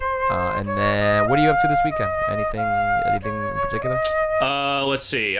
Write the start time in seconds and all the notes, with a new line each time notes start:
0.00 C5
0.65 C#5
0.97 D#5
1.27 F5
1.90 D#5
2.56 F5
3.22 C#5
3.82 D#5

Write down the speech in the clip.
Uh, and then, what are you up to this weekend? Anything? Anything in particular? Uh, let's see.